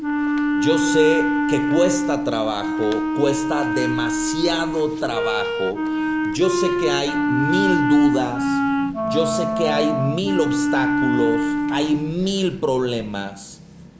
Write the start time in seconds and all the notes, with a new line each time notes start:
0.00 D4
2.57 D#4
5.12 A#4
5.72 D#4
6.38 F4
7.02 D4
8.30 C#4
8.92 A3
10.23 D4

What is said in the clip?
Yo sé que cuesta trabajo, cuesta demasiado trabajo. Yo sé que hay mil dudas, Yo sé que hay mil obstáculos, hay mil problemas.